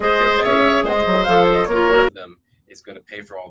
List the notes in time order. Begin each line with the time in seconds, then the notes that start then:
0.00 G#3 G#4 C5 D#5
0.43 C#4 C#5 E5
0.83 G#3 C5 D#5
1.06 F#3
1.24 F3 A4 F5
1.52 D#5
1.65 A#3 A#4 C#5
1.72 F4
1.90 F#4